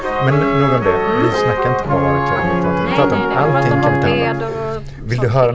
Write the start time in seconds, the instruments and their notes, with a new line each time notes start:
0.00 double bass D#4, trombone F#4, flute C5, oboe D#5
0.28 double bass C#4, trombone G#4, flute C#5, oboe E5
0.80 double bass F#3, trombone A4, oboe D#5
1.32 double bass G#3, trombone G#4, flute C5
1.57 trombone F#4
1.84 double bass C#3, trombone F4, flute G#4, oboe C#5
2.40 double bass F3, trombone C#4
2.62 oboe B4
2.90 double bass F#3, oboe A#4
3.16 flute F#4
3.42 double bass C#3, flute F4, oboe G#4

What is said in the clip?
Men nog om det. Vi snackar inte bara kläder när vi pratar. Vi Nej, pratar nej, om nej. Vi allting pratar kan vi ta hand om. och Vill du höra grejer.